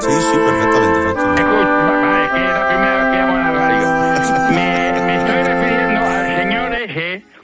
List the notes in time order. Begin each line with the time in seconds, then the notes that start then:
0.00 A3 E4 A4 C5
1.13 B3 D4 G4 D5
2.29 C4 E5
3.41 E3 G5
4.53 F3 A4 F5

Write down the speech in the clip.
Sí, sí, perfectamente, Faustino. Vale, es que es la primera vez que llamo a la radio. Me, me estoy refiriendo al señor ese